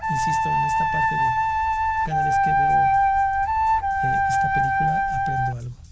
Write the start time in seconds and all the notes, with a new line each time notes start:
0.00 A5
2.09 G5
3.45 A5
3.81 G5